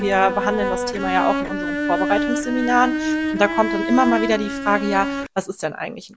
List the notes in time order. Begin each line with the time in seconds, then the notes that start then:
0.00 B3
0.96 C#4
1.48 D4
2.43 D#4
3.36 E4
4.31 C#4